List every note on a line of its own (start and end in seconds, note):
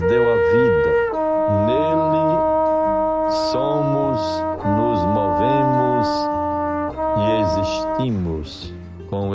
0.00 1.12 A#4
1.12 4.58 D#4
4.62 6.92 D4
6.93 8.08 D#4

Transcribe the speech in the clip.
deu a vida. Nele somos, nos movemos e existimos. Com